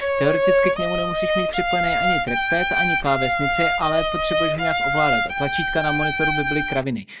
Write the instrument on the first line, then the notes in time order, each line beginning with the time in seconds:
violin
0.00 C#5
0.76 D#5
1.53 F5
2.26 G5
3.05 F5
3.80 D#5
4.58 F5
5.29 G5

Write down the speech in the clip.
teoreticky k němu nemusíš mít připojený ani trackpad, ani klávesnici, ale potřebuješ ho nějak ovládat. A tlačítka na monitoru by byly kraviny.